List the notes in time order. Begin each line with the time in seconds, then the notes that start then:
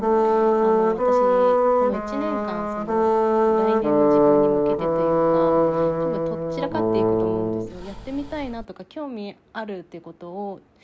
0.00 A3
0.96 B3
1.91 G#3
2.87 A3
3.81 D3
4.77 E3
6.70 A2